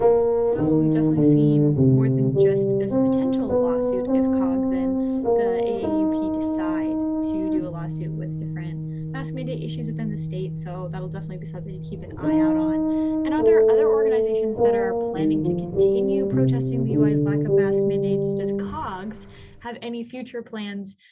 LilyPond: \new Staff \with { instrumentName = "tuba" } { \time 4/4 \tempo 4 = 103 ais4 dis4 d4 c4 | g4 c'4 b4 c'4~ | c'4 ais4 dis'2~ | dis'4 dis2.~ |
dis1~ | dis4 dis'2 a4~ | a4 ais4 dis8 f8 g4 | c4 d4 g2 | }